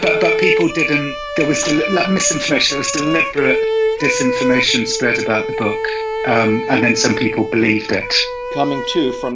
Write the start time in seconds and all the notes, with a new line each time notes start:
0.00 A4
0.67 D5
2.68 C#5
3.35 A4
3.98 B4
4.66 A4
8.00 B4